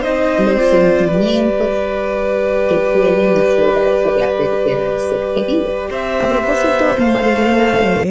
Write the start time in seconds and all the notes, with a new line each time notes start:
0.00 D#4 C5 D#5
0.07 C4
0.56 F4 D5
1.06 G3 G4 B4
5.90 C4 C5 E5
6.43 B3
6.98 A3 A4 F5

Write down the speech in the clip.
los sentimientos que pueden aflorar por la pérdida del ser querido. A propósito, María Elena, eh,